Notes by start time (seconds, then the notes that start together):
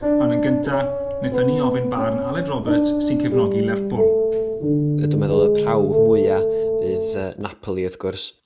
0.01 D4
0.66 C#4
1.32 B3
1.97 C#4
2.66 D4
3.30 G3
3.95 A3
4.61 D3
5.29 G#3
5.90 A3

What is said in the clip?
ond yn gyntaf wnaethon ni ofyn barn Aled Robert sy'n cefnogi Lerpwl. Dwi'n meddwl y prawf mwyaf fydd Napoli wrth gwrs,